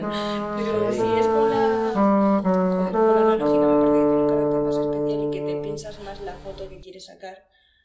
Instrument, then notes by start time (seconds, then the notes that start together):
bassoon
0.00 G#3
0.96 A3
1.94 G3
2.43 F#3
2.92 A3
3.38 D3